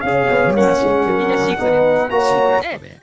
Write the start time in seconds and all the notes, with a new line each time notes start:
0.00 C#4 G#4 C#5 F5
0.30 B3
0.54 A#3 C#4 F#5
0.83 G#3
1.05 F#3 A#4
1.57 B3 D#4 B4
2.10 A#3 F#4 C#5 A#5